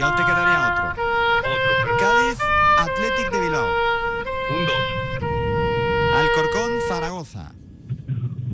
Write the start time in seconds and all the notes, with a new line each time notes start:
0.00 F4
0.97 A#4
1.43 C5
1.86 A#4
2.39 D5
2.85 C5
3.31 A#4
4.25 C5
5.21 A#4